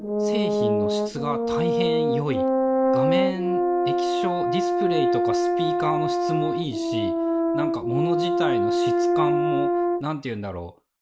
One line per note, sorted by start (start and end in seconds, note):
0.00 1.11 G#3
1.14 2.25 A#3
2.25 3.33 C4
3.33 6.67 F4
6.71 7.81 E4
7.81 10.02 F4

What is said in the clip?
製品の質が大変良い。画面、液晶、ディスプレイとかスピーカーの質もいいし、なんか物自体の質感も、なんて言うんだろ